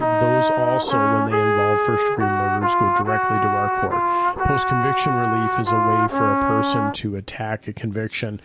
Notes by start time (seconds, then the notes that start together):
0.00 D#4
0.89 C#4
1.30 G#4
2.20 F#4
2.61 F4
3.06 F#4
3.90 F4
4.39 F#4
5.66 F4
6.10 C#4